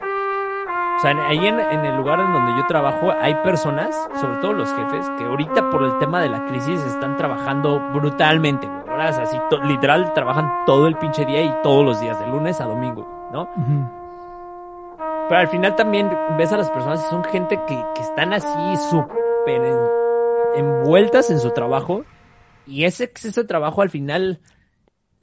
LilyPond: \new Staff \with { instrumentName = "trombone" } { \time 4/4 \tempo 4 = 88 g'4 f'4 dis'4 f'4 | dis'2 cis'2 | c'4 cis'2.~ | cis'4 dis'4 cis'8 dis'8 f'4 |
dis'2. f'4~ | f'2 dis'2~ | dis'2. d'4 | ais1 | }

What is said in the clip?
O sea, en- ahí en, el lugar en donde yo trabajo hay personas, sobre todo los jefes, que ahorita por el tema de la crisis están trabajando brutalmente, güey. Horas así, to- literal, trabajan todo el pinche día y todos los días, de lunes a domingo, güey, ¿no? Pero al final también ves a las personas y son gente que, que están así súper en- envueltas en su trabajo. Y ese exceso de trabajo al final